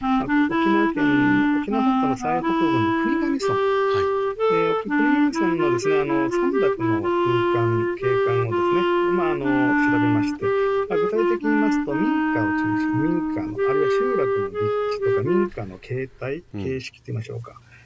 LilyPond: \new Staff \with { instrumentName = "clarinet" } { \time 4/4 \tempo 4 = 124 c'8 d'8 e'4 d'4. c'8~ | c'8 b8 e'2 g'4~ | g'4 a'4 d'4 e'8 f'8 | g'8 e'8 f'8 g'8 e'8 f'4.~ |
f'8 g'4 f'2 d'8~ | d'4. g'4 gis'8 f'8 d'8~ | d'8 dis'2.~ dis'8 | g'2 gis'4 g'8 f'8 | }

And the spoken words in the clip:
まあ、沖縄県、沖縄本島の最北部の国頭村、はい、えー、沖国頭村のですね、あの村落の空間、景観をですね、まあ、あの調べまして、まあ、具体的に言いますと、民家を中心、民家の、あるいは集落の立地とか、民家の形態、うん形式と言いましょうか。